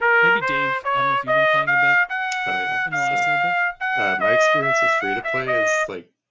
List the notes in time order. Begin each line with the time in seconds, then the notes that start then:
0.00 A#4
0.41 C5
0.84 C#5
1.26 D#5
1.66 F5
2.09 F#5
2.91 F5
3.80 F#5
4.20 D#5
4.62 E5
5.00 F#5
5.24 E5
5.46 D#5